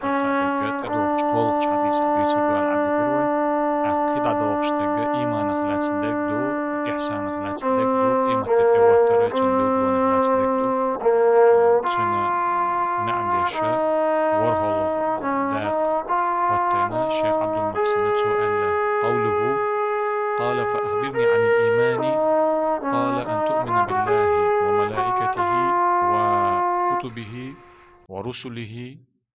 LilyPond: \new Staff \with { instrumentName = "trombone" } { \time 4/4 \tempo 4 = 71 cis'4 d'2.~ | d'1~ | d'4 c'4 ais4 c'4~ | c'4 ais4 f'2 |
dis'2 cis'8 dis'8 f'4 | dis'4 gis'2.~ | gis'4 ais'4 dis'4 cis'8 dis'8 | f'16 fis'16 gis'4 fis'8 f'2 | }